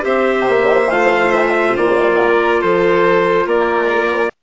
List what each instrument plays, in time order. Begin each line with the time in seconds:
0.00 bassoon C4, clarinet G4, violin C5, trumpet E5
0.48 bassoon A#3
0.90 bassoon A3, clarinet F4, trumpet F5
1.32 trumpet E5
1.76 bassoon A#3, trumpet D5
2.21 violin A#4
2.60 bassoon F3, violin A4, trumpet C5
3.46 bassoon A#3, violin A#4, trumpet D5